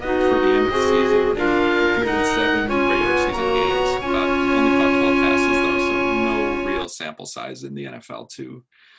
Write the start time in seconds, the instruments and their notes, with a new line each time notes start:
0.00 double bass B3, clarinet D#4, viola F#4, oboe D#5
0.69 double bass C4, clarinet F#4, viola G#4
1.34 double bass D4, clarinet F4, viola A#4, oboe F5
2.02 clarinet D#4, double bass D#4, oboe F#5
2.67 double bass C#4, clarinet F4, viola C#5, oboe G#5
3.04 double bass B3
3.32 double bass A#3, clarinet F#4, oboe A#5
3.68 double bass B3
4.01 double bass C#4, clarinet F4, oboe G#5